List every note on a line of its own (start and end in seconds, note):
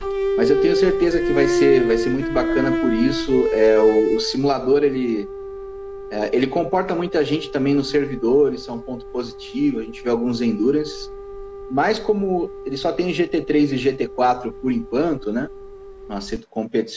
0.01 1.09 G4
1.09 2.18 F4
2.19 3.28 E4
3.28 4.36 A4
4.36 16.36 G4